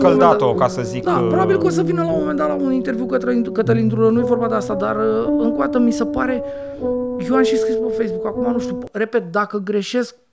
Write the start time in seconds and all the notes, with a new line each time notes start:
0.00 G#3
0.53 F#3
1.04 F3
1.57 E3
2.10 F#3
3.64 B2
4.17 B3
4.68 C#4
5.24 D4
6.26 C#4
6.81 B3
7.30 A3
8.34 B3